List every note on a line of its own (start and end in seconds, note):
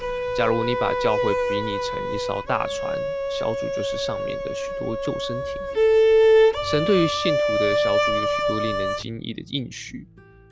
0.00 2.45 B4
2.45 5.74 C#5
5.74 6.53 A4
6.53 9.00 D5